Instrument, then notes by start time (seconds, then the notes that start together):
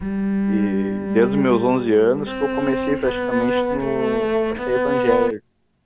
cello
0.00 G3
2.25 C4
3.04 B3
3.80 A3
4.57 B3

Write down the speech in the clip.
E desde os meus 11 anos que eu comecei praticamente no, a ser evangélico.